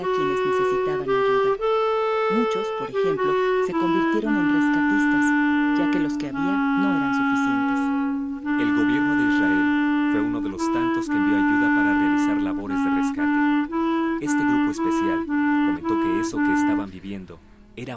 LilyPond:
\new Staff \with { instrumentName = "clarinet" } { \time 4/4 \tempo 4 = 114 fis'2 g'4 a'4~ | a'4. g'8 fis'4 e'4 | d'1 | cis'1 |
d'1 | e'4 d'2. | cis'4 d'4 e'4 d'4 | e'4 d'4 e'4 d'4 | }